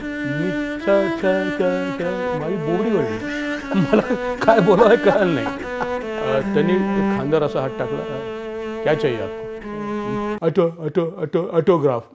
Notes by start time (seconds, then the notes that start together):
0.00 D4
0.80 E4
1.21 D4
1.60 C#4
2.01 B3
2.41 A3
3.20 D4
3.60 C#4
4.02 B3
4.38 C#4
4.81 D4
5.18 C#4
5.62 B3
6.01 A3
6.42 G3
7.21 A3
9.63 G#3